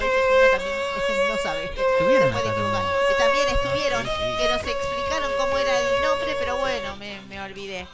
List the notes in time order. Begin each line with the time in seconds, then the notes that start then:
0.00 C5
0.58 C#5
1.76 C5
2.32 C#5
4.05 D#5
4.63 C#5